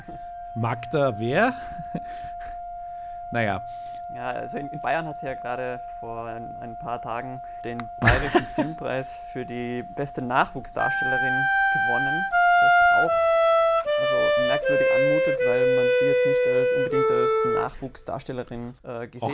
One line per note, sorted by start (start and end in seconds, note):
0.00 10.77 F5
10.78 12.31 G5
12.31 13.06 F5
13.06 13.83 E5
13.85 14.62 D5
14.62 15.38 C5
15.38 16.90 B4
16.90 17.67 A4